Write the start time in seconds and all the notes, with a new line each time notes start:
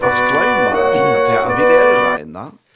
0.00 B3 F#4 B4 D5
0.72 A#3 C#5 F#5
1.45 B3 B4 D5